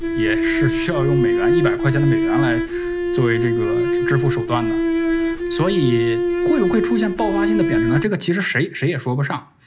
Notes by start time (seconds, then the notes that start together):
0.00 E4
0.92 F4
1.78 E4
2.69 F4
4.47 E4
5.38 F4
7.17 E4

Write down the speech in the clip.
也是需要用美元一百块钱的美元来作为这个支付手段的，所以会不会出现爆发性的贬值呢？这个其实谁谁也说不上。